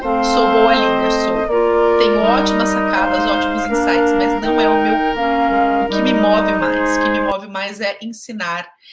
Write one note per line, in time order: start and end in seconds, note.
0.00 1.47 A3
0.00 1.48 C4
0.00 1.46 C5
0.00 0.77 F5
0.77 1.49 D#5
1.47 2.20 A#3
1.47 2.21 F4
1.47 2.94 A#4
1.47 2.22 D5
2.20 2.93 G3
2.20 3.68 D#4
2.20 2.94 D#5
2.94 3.68 G#3
2.94 3.68 C5
2.94 4.41 F5
3.68 4.41 A#3
3.68 4.41 D4
3.68 6.59 A#4
4.41 5.14 D#3
4.41 5.15 D#4
4.41 5.15 G5
5.14 5.49 A#3
5.14 5.88 C#4
5.14 5.88 F5
5.49 5.86 G#3
5.88 6.62 G3
5.88 7.32 D#4
5.88 6.59 D#5
6.59 7.32 G#3
6.59 7.32 G#4
6.59 7.32 C5